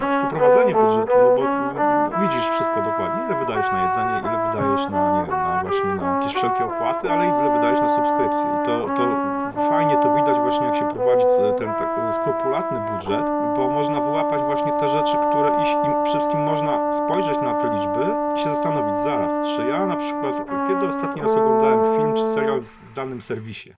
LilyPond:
\new Staff \with { instrumentName = "trombone" } { \time 4/4 \tempo 4 = 85 cis'8 b8 a8 b8 cis'8 d'8 e'4~ | e'4 fis'4 e'8 cis'8 d'8 fis'8 | g'8 cis'8 fis'8 e'8 d'2~ | d'8 cis'4 d'2 b8~ |
b8 e'2 d'4.~ | d'1~ | d'1~ | d'4 cis'4 a2 | }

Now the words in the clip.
to prowadzenie budżetu, no bo widzisz wszystko dokładnie, ile wydajesz na jedzenie, ile wydajesz na, nie wiem, na właśnie na jakieś wszelkie opłaty, ale ile wydajesz na subskrypcje. I to, to fajnie to widać właśnie, jak się prowadzi ten tak, skrupulatny budżet, bo można wyłapać właśnie te rzeczy, które iść, i wszystkim można spojrzeć na te liczby i się zastanowić, zaraz, czy ja na przykład, kiedy ostatni raz oglądałem film czy serial w danym serwisie?